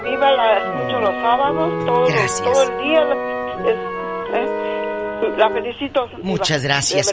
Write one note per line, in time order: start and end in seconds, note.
0.00 0.72 A#3
0.00 1.44 F#4
0.00 1.06 C#5
0.00 0.37 F#5
0.37 0.72 E5
0.72 1.43 B3
0.72 1.42 D#5
1.12 2.15 B4
1.44 2.15 E3
1.44 2.15 G#4
1.44 2.86 C#5
2.15 2.82 F#3
2.15 3.91 F#4
2.15 2.84 A#4
2.82 3.52 B3
2.82 3.55 B4
2.82 3.56 D#5
3.56 4.27 F#3
3.56 4.97 A#4
3.56 4.25 C#5
3.92 4.27 E4
4.25 5.68 G#3
4.25 5.69 D#4
4.25 5.66 B4
4.97 5.33 G#4
5.33 5.68 G4